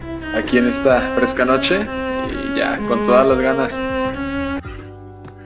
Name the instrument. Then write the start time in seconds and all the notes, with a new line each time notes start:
cello
0.01 E4
0.22 D#4
0.49 C#4
0.90 C4
1.38 C#4
1.85 C4
2.32 C#4
2.78 G#3
3.23 A#3
3.70 C4
4.14 C#4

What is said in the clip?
Aquí en esta fresca noche y ya, con todas las ganas.